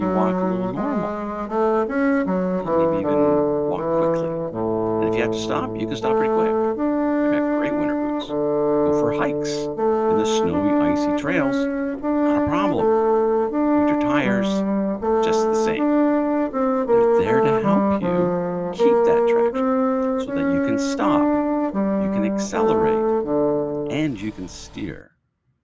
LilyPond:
\new Staff \with { instrumentName = "bassoon" } { \time 4/4 \tempo 4 = 80 fis4 gis4 a8 cis'8 fis8 e8 | d4 e4 a,2 | a4 d'2 d4~ | d4 a4 d'4 cis'4 |
d'4 a4 d'4 g4 | a4 d'4 c'8 ais8 a8 g8 | f4 ais4 c'4 cis'4 | d'4 g4 a4 d4 | }